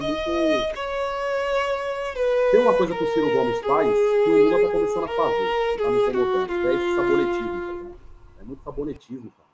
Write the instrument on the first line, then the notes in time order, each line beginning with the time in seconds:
violin
0.00 D#5
0.75 C#5
2.15 B4
2.90 A#4
3.62 G#4
5.07 A#4
5.78 G#4
6.13 F#4
6.48 F4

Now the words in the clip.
Muito. Tem uma coisa que o Ciro Gomes faz que o Lula tá começando a fazer, que tá me incomodando, que é esse sabonetismo, tá ligado? É muito sabonetismo, cara.